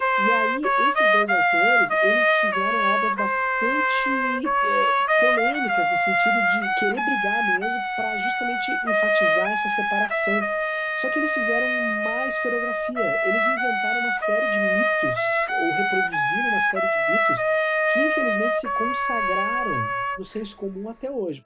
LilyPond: \new Staff \with { instrumentName = "trumpet" } { \time 4/4 \tempo 4 = 95 c''4 cis''8 dis''8 f''4 dis''4 | cis''4 c''2 cis''4 | dis''8 f''16 fis''16 f''4. fis''8 gis''4 | fis''2 dis''4 gis''4 |
e''8 dis''2.~ dis''8~ | dis''8 e''4 fis''4 dis''4. | e''8 fis''4 gis''4 e''4 dis''8~ | dis''4. cis''2~ cis''8 | }